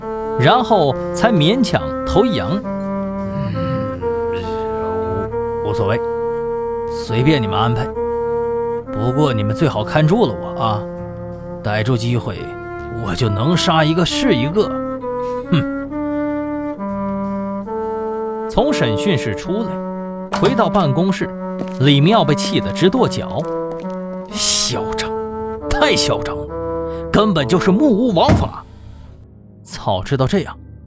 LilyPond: \new Staff \with { instrumentName = "bassoon" } { \time 4/4 \tempo 4 = 68 a4 f4 c'4 g4 | c'8 ais8 a4 ais2 | a4 ais4 c'4 f4~ | f2 f'4 e'4 |
d'8 c'8 b8 cis'8 d'4 g4 | a4 d4 fis4 g4 | fis4 g4 fis8 e8 fis8 gis8 | a4 d4 e4 a,4 | }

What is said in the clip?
然后才勉强头一扬：“嗯，无无所谓，随便你们安排。不过你们最好看住了我啊，逮住机会我就能杀一个是一个。”哼！从审讯室出来。回到办公室，李明耀被气得直跺脚，嚣张，太嚣张了，根本就是目无王法。早知道这样，